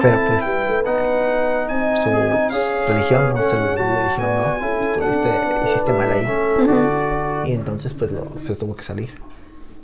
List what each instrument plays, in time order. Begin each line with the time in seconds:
0.00 tuba C4, trombone E4, horn A4, trumpet A5
0.41 tuba G3, horn B4, trumpet G5
0.67 tuba A3
0.85 tuba B3, trombone D#4, trumpet F#5
1.68 tuba C4, horn D#5, trumpet G#5
2.12 trombone G#4
2.31 trombone D#4
2.49 tuba C#4, trombone G#4, horn C#5, trumpet F5
3.13 tuba B3
3.35 tuba A3, trombone C#4, trumpet F#5
3.58 tuba G#3
3.76 tuba F#3, trombone F#4, trumpet A5
4.18 tuba B3, horn D5, trumpet G#5
4.59 tuba C#4, trombone E4, horn A4
4.99 trombone D4, tuba D4, trumpet F#5
5.23 tuba C#4
5.44 tuba B3, horn B4
5.62 tuba A3
5.85 tuba G3, trumpet E5
6.26 tuba A3, trombone C#4, horn A4
6.66 tuba D3, trombone F#4, trumpet D5